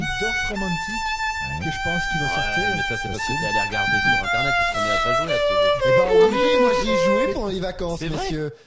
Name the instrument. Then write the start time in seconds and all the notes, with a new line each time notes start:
violin
0.00 F#5
0.55 A5
1.61 G5
3.17 A5
3.71 G5
4.23 F5
4.74 E5
5.28 D5
5.80 C5
6.08 A4
6.32 B4
6.84 C5